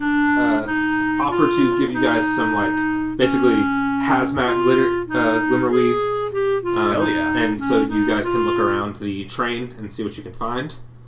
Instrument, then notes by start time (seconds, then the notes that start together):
clarinet
0.00 D4
0.63 D#4
1.28 F4
1.91 D#4
3.17 C#4
4.44 F4
5.07 D#4
5.69 G#4
6.32 G4
6.62 F4
6.96 D#4
7.57 C#4
7.87 D#4
8.21 F4